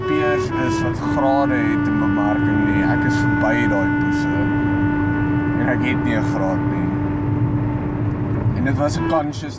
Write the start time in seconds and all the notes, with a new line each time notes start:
0.00 F#4
0.48 E4
0.98 D4
8.95 E4